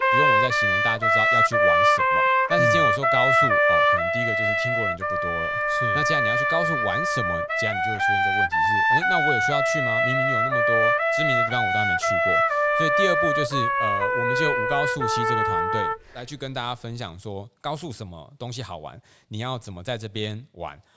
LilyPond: \new Staff \with { instrumentName = "trumpet" } { \time 4/4 \tempo 4 = 120 c''4 d''4 e''4 d''4 | c''4 d''4 e''4 d''4 | e''2 d''2~ | d''2. e''8 fis''8 |
g''4 a''4 fis''4 e''4~ | e''4 d''4 e''4 fis''4 | e''4 d''2 cis''4 | b'2 a'2 | }